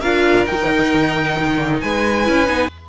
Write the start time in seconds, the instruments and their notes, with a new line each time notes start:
0.00 cello D4, viola F4, violin A#4 F5
0.46 cello D#4, viola D#4, violin G5
1.38 cello D#3
1.80 cello G#3, violin B4 G#5
2.24 cello C#4, viola E4
2.46 cello B3, viola D#4